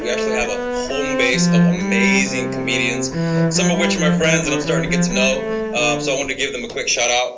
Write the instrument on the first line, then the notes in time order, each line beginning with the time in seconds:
cello
0.00 A3
0.45 B3
0.90 C4
1.33 F3
1.80 G3
2.24 C3
3.12 E3
3.55 F3
3.74 G3
3.98 F3
4.22 E3
4.44 D3
4.65 E3
4.88 F3
5.11 G3
5.32 A3
5.76 D3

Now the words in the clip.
We actually have a home base of amazing comedians, some of which are my friends, and I'm starting to get to know. Um, so I wanted to give them a quick shout out.